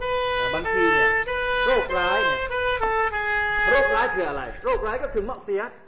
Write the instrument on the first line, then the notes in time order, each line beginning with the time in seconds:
oboe
0.00 B4
0.64 A4
1.26 B4
1.88 C5
2.49 B4
2.80 A4
3.11 G#4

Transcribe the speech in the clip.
นะบางทีเนี่ยโรคร้ายเนี่ยโรคร้ายคืออะไร โรคร้ายก็คือมะเสีย